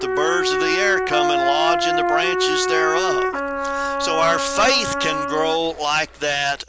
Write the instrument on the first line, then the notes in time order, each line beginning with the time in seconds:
trumpet
0.00 F#4
1.11 F4
2.23 F#4
3.33 C#4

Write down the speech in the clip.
the birds of the air come and lodge in the branches thereof. So our faith can grow like that